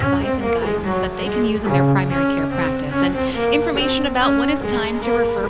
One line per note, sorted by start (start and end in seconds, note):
0.00 0.21 C#4
0.22 0.41 C4
0.41 0.62 A#3
0.65 0.84 G#3
0.84 1.24 F#3
1.24 1.66 G#3
1.68 2.09 C#3
2.09 2.50 C#4
2.50 2.91 C4
2.91 3.12 C#4
3.12 3.33 C4
3.34 3.76 A#3
3.79 4.19 C4
4.19 4.61 C#4
4.63 5.01 G#3
5.01 5.43 A#3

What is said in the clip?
advice and guidance that they can use in their primary care practice and information about when it's time to refer